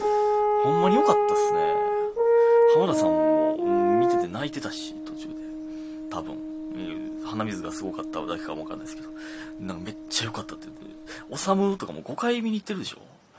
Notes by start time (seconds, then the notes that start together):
0.00 G#4
2.16 A#4
2.87 D#4
3.57 F4
4.28 D#4